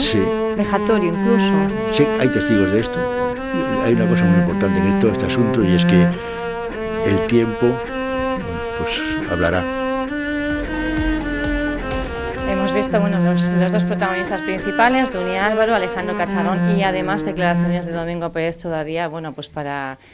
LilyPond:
\new Staff \with { instrumentName = "cello" } { \time 4/4 \tempo 4 = 107 a4 gis4 g4 a4 | d'4 b4 c'4 f4 | g4 c4 f4 ais4 | a4 ais4 c'4 ais4 |
dis'8 d'8 c'4 d'4 dis'4 | d'4 c'8 ais8 c'4 f4~ | f4 f'8 dis'8 d'8 c'8 ais8 a8 | ais8 gis8 g8 f8 dis4 f4 | }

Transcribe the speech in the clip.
Sí. Vejatorio incluso. Sí, hay testigos de esto. Hay una cosa muy importante en todo este asunto y es que el tiempo, bueno, pues hablará. Hemos visto bueno, los, dos protagonistas principales, Dunia Álvaro, Alejandro Cacharrón y además declaraciones de Domingo Pérez todavía, bueno, pues para